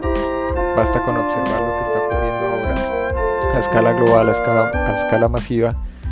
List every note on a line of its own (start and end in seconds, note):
0.00 0.54 E4
0.00 0.53 G4
0.00 1.04 C5
0.00 0.54 A#5
0.53 2.62 F4
0.53 0.79 F4
0.53 2.09 A5
0.79 1.06 E4
1.07 1.32 D4
1.07 2.62 D5
1.32 1.55 C4
1.55 1.81 A#3
1.86 2.11 A3
2.09 2.37 A#3
2.09 3.13 G5
2.38 2.64 G3
2.62 2.89 C4
2.62 3.14 E4
2.62 4.19 C5
2.89 3.15 A#3
3.14 3.39 A3
3.14 4.70 F4
3.14 4.19 A5
3.39 3.66 G3
3.68 4.20 F3
4.20 4.72 A#3
4.20 5.23 D5
4.20 4.72 F5
4.72 5.23 B3
4.72 5.23 D4
4.72 5.23 G5